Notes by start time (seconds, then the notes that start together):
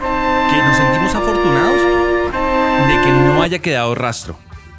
0.00 C4 D#4 C5 A5
1.12 A#3 F4 D5 A#5
2.32 C4 D#4 C5 A5
2.87 D4 F4